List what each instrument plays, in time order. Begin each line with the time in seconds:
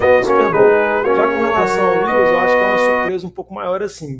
0.00 trombone B3, tuba B3, horn F#4, trumpet D#5
0.24 tuba A#3, trombone C#4, trumpet C#5
0.52 tuba G#3, trombone D#4, horn G#4, trumpet B4
1.02 tuba A#3, trombone C#4, horn F#4, trumpet C#5
1.29 horn G#4
1.55 tuba F#3, trombone F#4, horn A#4
2.06 tuba B3, horn B4, trumpet D#5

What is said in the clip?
no Super Bowl. Já com relação ao Eagles, eu acho que é uma surpresa um pouco maior assim.